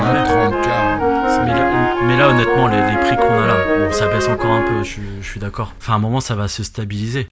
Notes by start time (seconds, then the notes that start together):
0.00 C4 D#4 D#5 F#5
0.27 A#3 C#5
0.48 G#3 F4 C5 G#5
0.76 D#4
0.98 A#3 C#4 A#4 F#5
1.21 C4 D#4
1.46 C#4 F4 G#4 F5
1.70 D#4 F#5
1.93 F4 C#5 G#5
2.18 D#4
2.44 A#3 F#5
2.67 C4 D#4 G#4
2.91 C#4 F4 F5
3.16 A#3 F#4 C#5
3.30 G#4
3.41 F#3 A#4 D#5
3.65 D#3 D#4
3.89 G#3 G#4 C5
4.12 F#4
4.37 C#3 F4 G#4 C#5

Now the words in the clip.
20, avait. 30 k. Mais là, mais là, honnêtement, les, les prix qu'on a là, bon, ça baisse encore un peu, je, suis- je suis d'accord. Enfin, à un moment, ça va se stabiliser.